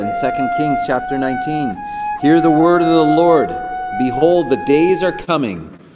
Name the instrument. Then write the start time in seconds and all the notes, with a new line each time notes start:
flute
0.00 F5
0.85 F#5
1.75 G#5
2.19 F#5
2.59 F5
3.46 F#5
4.34 G#5